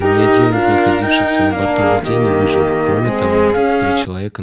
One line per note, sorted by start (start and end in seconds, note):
0.00 0.52 D#4
0.00 0.51 G4
0.00 1.75 A#4
0.00 0.51 D#5
0.51 1.02 D4
0.51 1.01 F4
0.51 1.01 F5
1.01 1.52 D#4
1.01 1.51 D#4
1.01 1.51 G5
1.51 2.02 A#3
1.51 2.03 D4
1.51 2.02 F5
1.75 2.01 G#4
2.02 3.03 D#3
2.02 3.04 A#3
2.02 3.06 G4
2.02 3.52 D#5
3.04 3.55 G#3
3.04 3.55 C4
3.04 4.05 G#4
3.52 4.05 C#4
3.52 4.03 F5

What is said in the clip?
ни один из находившихся на борту людей не выжил. Кроме того, три человека